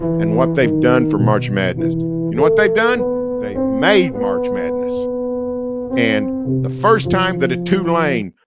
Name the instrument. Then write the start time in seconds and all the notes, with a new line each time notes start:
tuba
0.00 E3
0.61 D#3
1.18 B2
1.77 E3
2.36 A3
2.95 B3
3.55 C4
4.13 B3
5.90 C4
6.45 C3
7.05 F3